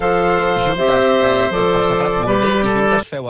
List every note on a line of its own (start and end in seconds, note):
0.00 0.75 F3
0.00 0.76 A4
0.00 2.26 C5
0.00 0.75 F5
0.76 1.50 C4
0.76 1.51 G4
0.76 1.52 E5
1.50 2.26 F3
1.50 2.26 A4
1.50 3.03 D5
2.26 3.02 G3
2.26 3.02 G4
2.26 2.64 B4
2.65 3.03 A4